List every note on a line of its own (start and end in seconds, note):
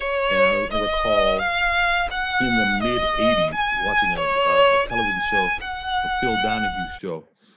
0.00 0.70 C#5
0.70 1.38 D#5
1.38 2.08 F5
2.11 2.80 F#5
2.80 3.50 D#5
3.51 4.16 G#5
4.16 4.86 C#5
4.89 5.59 G#5
5.60 6.99 F#5